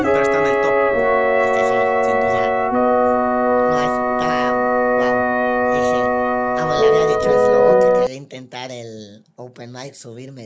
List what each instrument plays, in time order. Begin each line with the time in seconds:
0.00 tuba C#4, trombone G#4, horn C#5, trumpet E5
0.93 tuba A#3, trombone F#4
2.70 tuba B3, horn B4, trumpet D#5
6.76 tuba A3
7.20 tuba G#3, trombone B3
7.66 tuba F#3